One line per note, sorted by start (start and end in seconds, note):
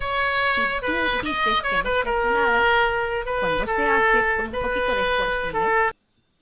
0.00 0.82 C#5
0.82 1.22 B4
1.24 1.63 D#5
1.63 1.83 C#5
1.84 2.04 B4
2.05 3.25 A#4
3.25 3.66 B4
3.66 4.48 A4
4.53 5.53 B4
5.53 5.91 A4